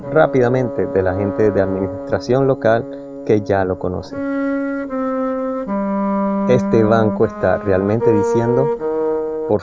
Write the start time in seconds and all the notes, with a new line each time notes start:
0.00 C#3
4.09 C#4
4.88 C4
5.66 G3
7.19 G#3
7.98 A#3
8.78 D#3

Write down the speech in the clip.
rápidamente de la gente de administración local que ya lo conoce. Este banco está realmente diciendo, por